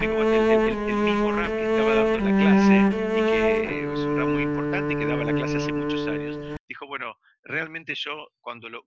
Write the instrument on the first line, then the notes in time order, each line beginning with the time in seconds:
cello
0.00 A3
0.71 G#3
1.46 A3
2.18 G3
2.91 A3
3.70 D3